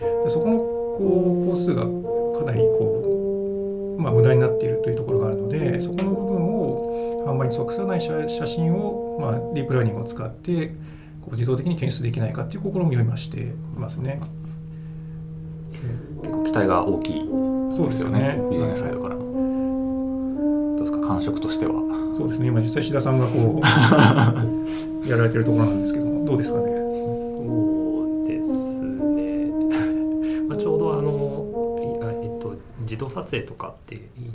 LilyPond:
\new Staff \with { instrumentName = "tuba" } { \time 4/4 \tempo 4 = 59 ais4 f4 ais8 a8 g4 | a4 g8 f8 ais2~ | ais2 dis2~ | dis1 |
dis'4 c'4 b4 c'4 | d'4 dis'2 dis4 | dis'4 d'4 ais4 dis'4 | c'8 d'8 dis'4 gis4 ais4 | }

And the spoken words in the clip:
そこのこう工数がかなりこうまあ、無駄になっているというところがあるのでそこの部分を販売に即さない写真を、まあ、ディープラーニングを使ってこう自動的に検出できないかっていう試みを今していますね。結構期待が大きいですよね、ね、ビジネスサイドからの。はい、どうですか？感触としては。そうですね。今実際志田さんがこう やられてるところなんですけどもどうですかね？そうですね。まあちょうどあのえっと、自動撮影とかっていい